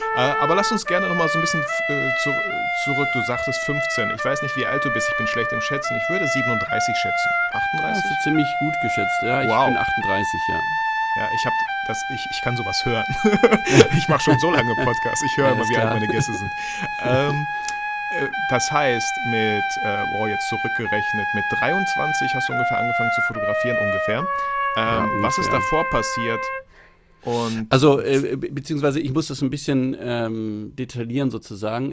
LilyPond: \new Staff \with { instrumentName = "trumpet" } { \time 4/4 \tempo 4 = 72 a'4 d''4 e''4 f''4 | e''4 d''2 e''4 | f''4 g''4 f''4. g''8 | a''2 g''2~ |
g''4 a''2 gis''4~ | gis''2 g''2~ | g''4 gis''4 g''4 f''4 | dis''4 cis''4 c''2 | }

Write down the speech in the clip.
Äh, aber lass uns gerne noch mal so ein bisschen äh, zu, zurück. Du sagtest 15. Ich weiß nicht, wie alt du bist. Ich bin schlecht im Schätzen. Ich würde 37 schätzen. 38? Hast du ziemlich gut geschätzt. Ja, ich wow. bin 38, ja. Ja, ich habe das, ich, ich kann sowas hören. ich mache schon so lange Podcasts. Ich höre ja, immer, wie alt meine Gäste sind. ähm, äh, das heißt, mit, äh, wow, jetzt zurückgerechnet, mit 23 hast du ungefähr angefangen zu fotografieren, ungefähr. Ähm, ja, ungefähr. Was ist davor passiert? Und also, äh, beziehungsweise ich muss das ein bisschen ähm, detaillieren sozusagen.